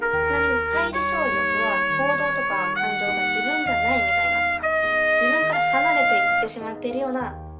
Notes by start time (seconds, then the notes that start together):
0.01 A#4
0.92 C#5
2.75 F#5
3.67 F5
4.62 D#5
5.52 F5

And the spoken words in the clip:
ちなみに乖離症状とは行動とか感情が自分じゃないみたいな自分から離れていってしまっているような